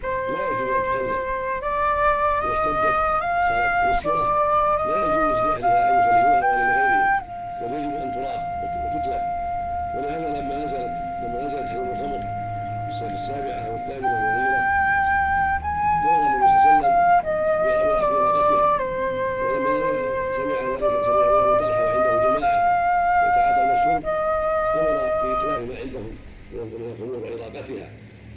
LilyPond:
\new Staff \with { instrumentName = "flute" } { \time 4/4 \tempo 4 = 75 c''2 d''4 dis''4 | f''4 d''4 dis''4 f''4 | g''4 f''2.~ | f''1~ |
f''4. g''2 gis''8~ | gis''8 g''8 f''8 dis''4 d''4 c''8~ | c''2 d''4 dis''4 | f''2 dis''2 | }